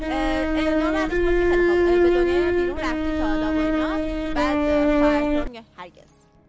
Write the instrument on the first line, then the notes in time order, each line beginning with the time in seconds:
viola
0.00 D#4
1.10 F4
2.76 D#4
4.35 D4